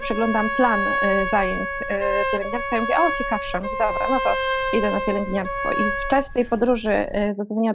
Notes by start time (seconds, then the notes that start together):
0.00 C#5
2.00 C5
2.40 C#5
3.62 C5
5.43 C#5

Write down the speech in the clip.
przeglądam plan zajęć pielęgniarstwa i mówię, o ciekawsze, mówię, dobra, no to idę na pielęgniarstwo. I w czasie tej podróży zadzwoniła